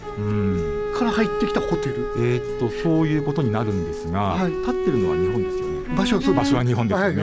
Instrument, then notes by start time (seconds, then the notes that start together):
viola
0.02 G#4
4.38 F#4
5.86 B3
6.21 C#4